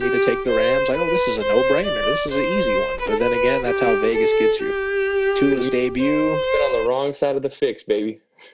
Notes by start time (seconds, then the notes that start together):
0.00 G4
0.47 C5
0.92 B4
1.40 C5
1.82 D5
2.29 C5
2.99 B4
3.07 A4
3.19 B4
3.65 G4
4.13 A4
4.58 G4
5.98 C5